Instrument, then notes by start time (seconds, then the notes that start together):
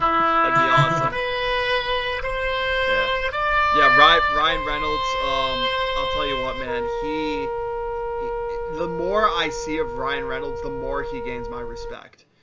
oboe
0.00 E4
1.11 B4
2.22 C5
3.31 D5
4.46 C5
6.66 A#4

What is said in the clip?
That'd be awesome. yeah, yeah. Ryan, Ryan Reynolds. Um, I'll tell you what, man. He, he, the more I see of Ryan Reynolds, the more he gains my respect